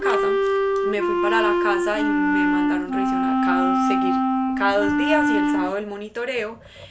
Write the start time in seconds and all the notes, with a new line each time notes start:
0.00 G4
0.97 F4
1.94 D4
2.86 C4
4.76 D4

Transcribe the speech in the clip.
casa. Me fui para la casa y me mandaron revisionar cada dos, seguir cada dos días y el sábado el monitoreo.